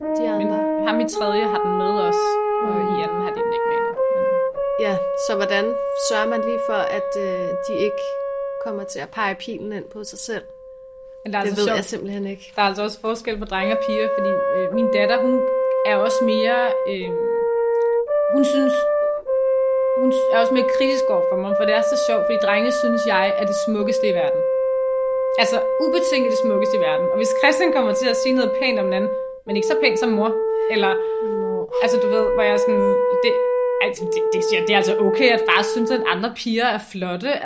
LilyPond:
\new Staff \with { instrumentName = "horn" } { \time 4/4 \tempo 4 = 53 dis'4 gis'2 ais'8 c''8 | cis''1 | c''1 | cis''4 c''2 ais'4 |
d''4 c''2 d''4~ | d''4 c''2.~ | c''2 a'2 | b'2 a'2 | }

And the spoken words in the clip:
de andre. men ham i tredje har den med os, og mm. i anden har de den ikke med endnu. Men... Ja, så hvordan sørger man lige for, at øh, de ikke kommer til at pege pilen ind på sig selv? Men der er det altså ved sjovt. jeg simpelthen ikke. Der er altså også forskel på drenge og piger, fordi øh, min datter, hun er også mere... Øh, hun synes, hun er også mere kritisk over for mig, for det er så sjovt, fordi drenge synes jeg er det smukkeste i verden. Altså ubetinget det smukkeste i verden. Og hvis Christian kommer til at sige noget pænt om den anden, men ikke så pænt som mor, eller, no. altså du ved, hvor jeg sådan, det, altså, det, det, det er altså okay, at far synes, at andre piger er flotte,